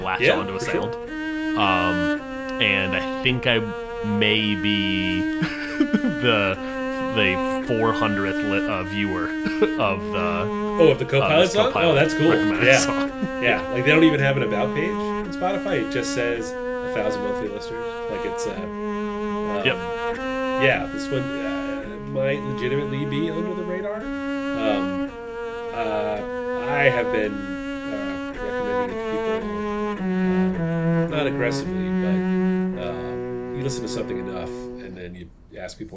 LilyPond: \new Staff \with { instrumentName = "cello" } { \time 4/4 \tempo 4 = 55 ais4 dis'8 d'8 c'4 ais4 | dis'4 d'4 c'4 d'4 | dis'4 gis4 ais4 dis'8 cis'8 | c'4 gis4 cis'4 b4 |
ais4 gis4 ais8 c'8 cis'4 | gis2 cis'4 ais4 | b4 cis'4 b8 a8 gis8 fis8 | e8 cis8 fis4 b,2 | }